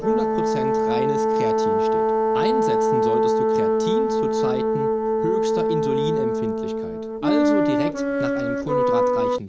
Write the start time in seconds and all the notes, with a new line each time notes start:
0.00 A3
7.21 D4
7.92 C#4
8.66 B3